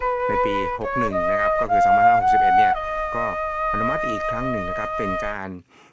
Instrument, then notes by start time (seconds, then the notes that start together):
flute
0.00 B4
0.83 C#5
1.10 D#5
1.67 F5
2.20 F#5
2.73 D#5